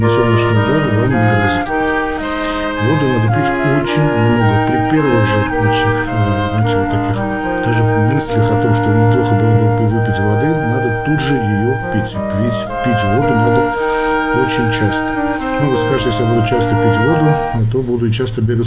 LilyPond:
<<
  \new Staff \with { instrumentName = "flute" } { \time 4/4 \tempo 4 = 109 d''4 dis''4 f''4 g''4 | dis''4 gis''4 f''8 e''8 gis''4 | g''4 gis''4 g''4 f''4~ | f''4 g''2 f''4~ |
f''2 g''2~ | g''2 dis''4 f''4~ | f''4 g''2.~ | g''4 f''2 g''4 | }
  \new Staff \with { instrumentName = "oboe" } { \time 4/4 ais'2 gis'4 g'4 | c''2 gis'4 ais'4~ | ais'4 c''4 g'4 c''4 | ais'1~ |
ais'1~ | ais'2. c''4 | ais'1 | c''2 ais'2 | }
  \new Staff \with { instrumentName = "clarinet" } { \time 4/4 f'4 dis'4. d'8 dis'4~ | dis'2 f'2 | dis'1 | d'4 dis'2 d'4~ |
d'2 dis'2~ | dis'1 | d'4 dis'2.~ | dis'2 d'4 ais4 | }
  \new Staff \with { instrumentName = "bassoon" } { \time 4/4 ais8 gis8 g4 f4 dis4 | gis2 cis'4 d'4 | dis'4 c'4 ais4 gis4 | ais8 gis8 g8 f8 dis4 ais4~ |
ais2 dis2~ | dis4. f8 g4 gis4 | ais4 dis2 dis'8 d'8 | c'8 ais8 gis4 ais4 dis4 | }
>>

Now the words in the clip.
ни солнечный удар вам не грозит. Воду надо пить очень много. При первых же, значит, э, знаете, вот таких даже мыслях о том, что неплохо было бы выпить воды, надо тут же ее пить. Ведь пить воду надо очень часто. Ну, вы скажете, если я буду часто пить воду, то буду и часто бегать